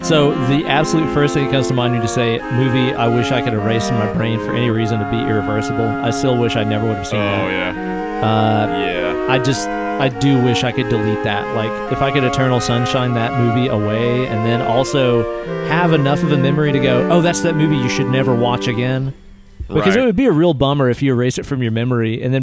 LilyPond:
<<
  \new Staff \with { instrumentName = "flute" } { \time 4/4 \tempo 4 = 101 f'4 c''2 cis''4 | gis''4 f''4 dis''4 c''4 | f''1 | gis''4 fis''4 f''4 dis''4 |
f''4 fis''4 gis''2 | f''4 fis''4 f''4 dis''4 | f''4 d''4 c''2 | d''4 b'2. | }
  \new Staff \with { instrumentName = "viola" } { \time 4/4 c'4 f'2. | gis'2 ais'4 gis'4~ | gis'1~ | gis'4 ais'4. gis'8 fis'4 |
b'4 ais'4 gis'4 c''4 | cis''4 dis''4 cis''4 c''4~ | c''4. ais'2~ ais'8 | a'4 g'2. | }
  \new Staff \with { instrumentName = "clarinet" } { \time 4/4 gis8 ais8 c'2 ais4 | dis'4 cis'4 ais4 dis'4 | cis'1 | dis'2 d'4 dis'4~ |
dis'4 cis'4 dis'4 gis'4~ | gis'1 | f'2 g'4 f'4 | d'1 | }
  \new Staff \with { instrumentName = "cello" } { \time 4/4 f8 g8 gis4 a4 ais4 | c'4 cis'4 g4 gis4 | cis2. cis'4 | c'4 fis8 gis8 ais4 b8 ais8 |
gis4 ais4 c'4 gis4 | cis'4 c'4 cis'4 gis4 | a4 ais4 e4 f4 | fis4 g2. | }
>>